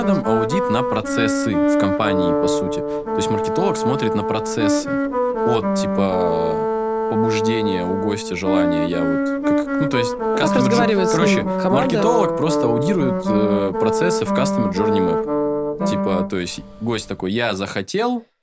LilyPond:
\new Staff \with { instrumentName = "bassoon" } { \time 4/4 \tempo 4 = 118 g8 a8 b4 cis'4 d'4 | d2 a2~ | a4 d'8 cis'8 b8 a8 g4 | a1~ |
a8 d'4 cis'4 d'8 cis'8 b8 | a8 g4 a8 g8 fis4 e8~ | e8 d4 fis8 g4 a4 | g4 a4 d4 g4 | }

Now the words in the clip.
взглядом аудит на процессы в компании, по сути. То есть маркетолог смотрит на процессы от, типа, побуждения у гостя, желания, я вот... Как, ну, то есть... Ну, как разговаривает Короче, команда. маркетолог просто аудирует э, процессы в Customer Journey Map. Да. Типа, то есть гость такой, я захотел,